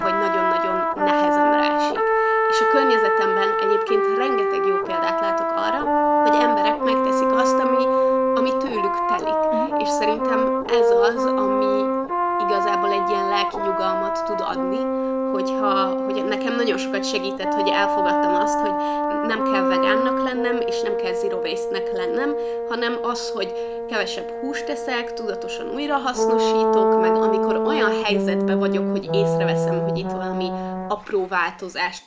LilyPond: \new Staff \with { instrumentName = "trombone" } { \time 4/4 \tempo 4 = 62 e'4 d'4 a'2 | g'4 e'4 d'4 c'4~ | c'4 f'8 dis'8 d'8 c'8 ais8 c'8~ | c'8 f'4. e'4 c'4~ |
c'2 d'2 | c'4 ais2.~ | ais2. a4~ | a4 g4 e4 fis4 | }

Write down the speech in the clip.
vagy nagyon-nagyon nehezemre esik. És a környezetemben egyébként rengeteg jó példát látok arra, hogy emberek megteszik azt, ami, ami tőlük telik. Uh-huh. És szerintem ez az, ami igazából egy ilyen lelki nyugalmat tud adni, hogyha, hogy nekem nagyon sokat segített, hogy elfogadtam azt, hogy nem kell vegánnak lennem, és nem kell zero waste-nek lennem, hanem az, hogy kevesebb húst teszek, tudatosan újrahasznosítok, meg amikor olyan helyzetben vagyok, hogy észreveszem, hogy itt valami apró változást